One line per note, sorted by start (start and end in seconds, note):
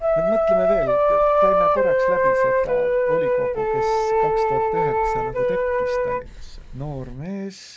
0.00 0.87 E5
0.87 1.76 D5
1.76 2.65 C5
2.67 3.55 B4
3.55 5.34 A4
5.34 6.23 B4